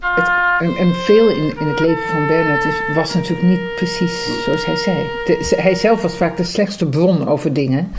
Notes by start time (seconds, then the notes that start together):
0.01 F4
0.62 C5
1.56 A#4
1.86 A4
3.08 A#4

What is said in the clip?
Het, en, en veel in, in het leven van Bernard is, was natuurlijk niet precies zoals hij zei. De- hij zelf was vaak de slechtste bron over dingen.